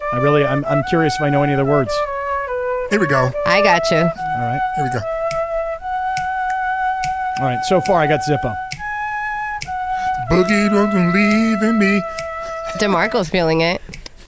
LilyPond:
\new Staff \with { instrumentName = "flute" } { \time 4/4 \tempo 4 = 145 d''4. e''8 fis''2 | e''8 d''8 cis''4 b'4 cis''4 | d''4 e''4 fis''2 | e''2 fis''2~ |
fis''1~ | fis''4~ fis''16 gis''2 fis''8.~ | fis''8. e''2.~ e''16~ | e''1 | }